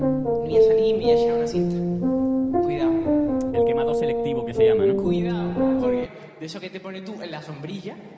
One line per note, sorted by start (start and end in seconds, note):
0.00 0.25 C4
0.25 0.50 A#3
0.50 1.01 A3
1.02 1.53 A#3
1.53 2.01 F3
2.01 2.52 C4
2.53 2.78 F4
2.78 3.03 E4
3.05 3.28 D4
3.28 3.53 C4
3.53 4.54 A#3
4.56 4.78 A3
4.78 5.04 G3
5.04 5.54 F3
5.56 5.80 C4
5.80 6.05 B3